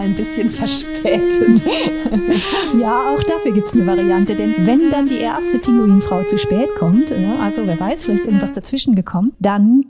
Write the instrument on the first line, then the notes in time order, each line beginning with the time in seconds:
viola
0.00 D#4
0.54 C#4
0.81 D#4
1.05 F4
1.58 D#4
2.14 F4
2.42 G4
2.65 G#4
3.73 F4
4.26 D#4
4.80 C#4
5.06 D#4
5.35 F4
5.64 G4
5.88 G#4
6.93 D#4
8.02 F4
8.28 C#4